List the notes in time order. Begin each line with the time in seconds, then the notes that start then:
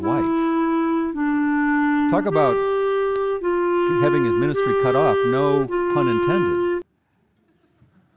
0.00 E4
1.13 D4
2.28 G4
3.41 F4
4.52 G4
5.68 F4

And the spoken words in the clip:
wife. Talk about having his ministry cut off, no pun intended.